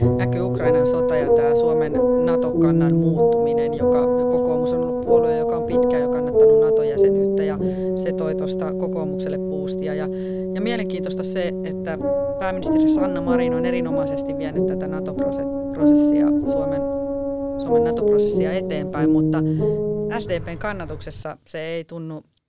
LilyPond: \new Staff \with { instrumentName = "tuba" } { \time 4/4 \tempo 4 = 95 b,4 b4 ais4 b4 | e4 ais4 b2 | ais4 b4 a4 g4 | fis1~ |
fis2. cis'4 | dis'8 cis'8 b4 cis'4 fis4 | cis'4 d'4 cis'2 | ais8 gis8 fis4 dis4 gis4 | }